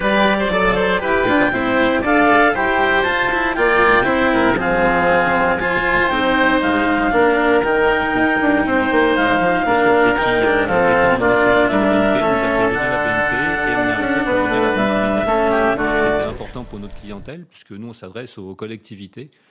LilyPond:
<<
  \new Staff \with { instrumentName = "clarinet" } { \time 4/4 \tempo 4 = 118 d''2 g''2 | f''4 g''4 a''4 g''4~ | g''4 f''2 gis''4 | g''4 f''2 g''4~ |
g''2 f''2 | g''4 f''4 d''4 e''4~ | e''4 fis''2.~ | fis''4 e''2 d''4 | }
  \new Staff \with { instrumentName = "oboe" } { \time 4/4 b'8. c''16 d''8 c''8 b'4 c''4 | d''4 c''2 d''4 | c''8 ais'8 gis'2 c''4~ | c''2 ais'2~ |
ais'4 c''2 ais'4~ | ais'4 a'4 f'4 ais'4 | a'1 | b'2 a'8 g'8 fis'4 | }
  \new Staff \with { instrumentName = "cello" } { \time 4/4 g'4 a'4 g'8 f'8 e'4 | a'4 g'4 f'8 e'8 f'4 | e'4 c'2 f'4 | dis'2 d'4 dis'4~ |
dis'2. d'4 | dis'8 d'8 c'4 d'2 | cis'4 d'2.~ | d'2 cis'4 a4 | }
  \new Staff \with { instrumentName = "bassoon" } { \time 4/4 g4 fis4 e'8 d'8 c'4 | d'4 e'4 f'4 ais4 | c'4 f2. | c'4 gis4 ais4 dis4 |
dis'8 d'8 c'8 ais8 gis8 f8 ais4 | dis4 f4 ais4 g4 | a4 d2 d'8 cis'8 | b8 a8 g4 a4 d4 | }
>>